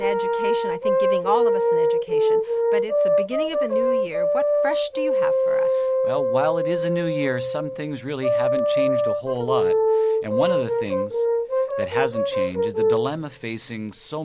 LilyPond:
\new Staff \with { instrumentName = "horn" } { \time 4/4 \tempo 4 = 146 ais'2 c''4 ais'4~ | ais'4 a'4 ais'4 d''4 | dis''8 d''8 c''4 d''2 | c''1~ |
c''1 | d''2~ d''8 c''16 ais'16 a'4~ | a'4 c''4 ais'8 c''8 ais'4 | c''8 cis''8 ais'8 cis''8 c''8 ais'8 a'4 | }